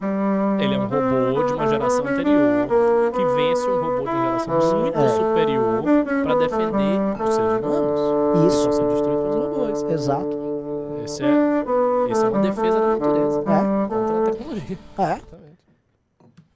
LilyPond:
\new Staff \with { instrumentName = "bassoon" } { \time 4/4 \tempo 4 = 134 g2 c'4 b8 a8 | b8 cis'8 d'4 ais4 b4~ | b4 e'4 e4 a4~ | a4 d'8 cis'8 b8 a8 g4 |
a4 d2.~ | d1~ | d4 d'4 b4 a8 g8 | a4 d4 g4 a4 | }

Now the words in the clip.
Ele é um robô de uma geração anterior que vence um robô de uma geração muito É. superior pra defender os seres humanos que Isso, estão sendo destruídos pelos robôs. exato. Esse é, esse é uma defesa da natureza É, contra a tecnologia. é. Exatamente.